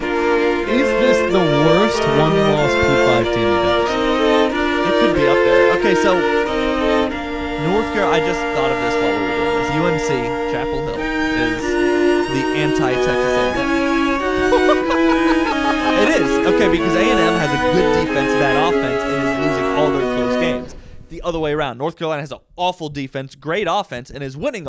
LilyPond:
<<
  \new Staff \with { instrumentName = "violin" } { \time 4/4 \tempo 4 = 93 ais'4 c''4 d''4 dis''4 | f''4 d''4 dis''4 d''4 | c''4 ais'4 dis''4 f''4~ | f''1~ |
f''4 g''4 ais''2 | gis''2 fis''4 gis''4~ | gis''2 fis''2 | gis''4 e''2 dis''4 | }
  \new Staff \with { instrumentName = "violin" } { \time 4/4 f'2 ais'2 | c''4 ais'4. a'8 ais'4 | a'4 ais'4. a'8 ais'4~ | ais'1~ |
ais'1 | dis''4 cis''4. b'4. | dis''4 gis'4 cis''4 b'8 a'8 | gis'2 fis'2 | }
  \new Staff \with { instrumentName = "viola" } { \time 4/4 d'4 f'2 g'4 | f'2 dis'4 f'4~ | f'2 dis'4 d'4~ | d'1~ |
d'4 dis'4 f'4 fis'4~ | fis'4 e'4 fis'4 e'4 | dis'4 e'2 dis'4~ | dis'4 cis'2 b4 | }
  \new Staff \with { instrumentName = "cello" } { \time 4/4 ais4 a4 ais4 a8 g8 | a4 ais4 c'4 d'8 dis'8 | f'4 dis'8 d'8 c'4 ais4~ | ais1~ |
ais4 dis'4 d'4 dis'4 | b4 cis'4 dis'4 e'8 dis'8 | cis'8 c'8 cis'8 b8 a4 b4 | c'4 cis'4 ais4 b4 | }
>>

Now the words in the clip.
Is this the worst one-loss P5 team you've ever seen? It could be up there. Okay, so North Carolina. I just thought of this while we were doing this. UNC Chapel Hill is the anti Texas A&M. it is okay because A&M has a good defense, bad offense, and is losing all their close games. The other way around, North Carolina has an awful defense, great offense, and is winning